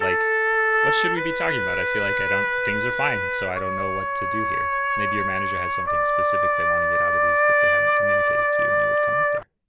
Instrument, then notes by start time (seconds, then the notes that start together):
trumpet
0.00 A4
1.16 B4
3.54 C#5
5.86 D5